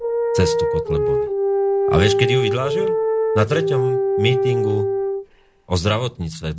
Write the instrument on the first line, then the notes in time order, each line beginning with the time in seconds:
horn
0.00 A#4
0.85 G#4
1.26 G4
2.60 A4
3.49 G4